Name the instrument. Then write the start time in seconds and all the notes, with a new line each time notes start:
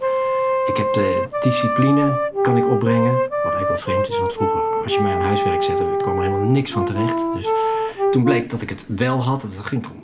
saxophone
0.00 C5
1.31 D5
2.31 G4
2.84 C5
3.28 D5
3.85 C5
4.08 A#4
4.34 A4
4.85 G4
6.69 F4
6.91 E4
7.41 A4
7.94 G4
8.20 F4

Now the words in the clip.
Ik heb de discipline, kan ik opbrengen. Wat eigenlijk wel vreemd is, want vroeger, als je mij aan huiswerk zette, ik kwam er helemaal niks van terecht. Dus toen bleek dat ik het wel had. Dat ging,